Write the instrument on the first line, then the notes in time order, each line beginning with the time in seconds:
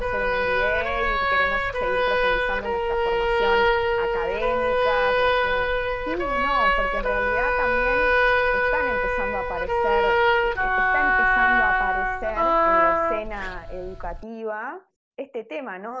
oboe
0.00 B4
0.84 C#5
1.73 B4
2.64 A#4
4.40 B4
6.18 C#5
7.03 B4
9.67 A#4
10.55 F#4
12.35 E4